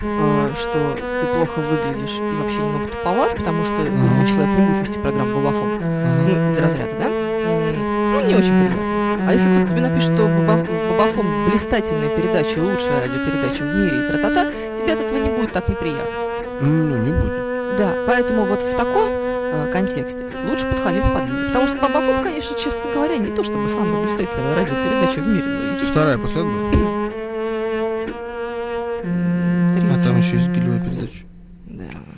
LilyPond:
\new Staff \with { instrumentName = "cello" } { \time 4/4 \tempo 4 = 62 gis8 ais8 b8 ais8 gis4 ais8 gis8 | g4 gis4 e4 a4 | gis8 fis8 gis8 fis8 e4 a8 gis8 | a4 b8 cis'8 d'4 a4 |
ais4 b2.~ | b4 c'4 cis'8 c'8 ais4 | gis4 ais8 c'8 cis'4 gis4 | a4 ais4 f2 | }